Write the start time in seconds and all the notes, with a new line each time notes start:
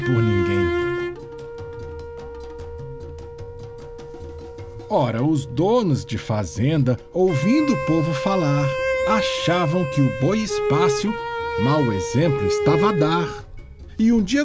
0.00 F4
1.14 A#4
7.28 C5
10.46 G#4
11.05 A#4
12.24 G#4